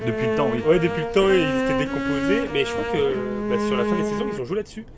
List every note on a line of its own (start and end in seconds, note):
0.00 0.59 A3
0.59 1.21 A#3
1.28 1.86 C4
1.86 2.46 C#4
2.46 3.09 A#3
3.14 4.38 G#3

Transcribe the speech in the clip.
Depuis le temps, oui. Ouais, depuis le temps, ils étaient décomposés. Mais je crois que bah, sur la fin des saisons, ils ont joué là-dessus.